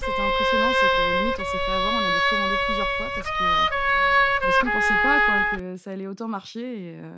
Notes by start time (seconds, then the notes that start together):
0.02 C5
1.38 C#5
3.24 D#5
3.70 C#5
4.40 C5
4.64 G#4